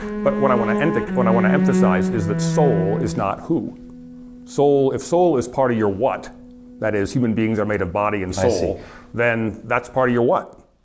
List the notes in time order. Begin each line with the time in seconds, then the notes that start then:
0.00 G#3
1.07 F#3
2.15 E3
3.21 B3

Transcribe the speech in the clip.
But what I want to ent- what I want to emphasize is that soul is not who. Soul, if soul is part of your what, that is, human beings are made of body and soul, then that's part of your what.